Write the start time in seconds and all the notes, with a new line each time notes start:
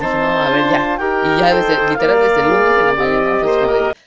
0.00 C4 D#4 C5 A5
0.50 D4 F4
0.97 D#4 G4 A#4 G5
1.49 A4 C5
1.93 A#4 D5 F5
2.00 A#3
2.47 G#4
2.95 C4 G4 D#5
3.42 A#3 C5
3.67 A#4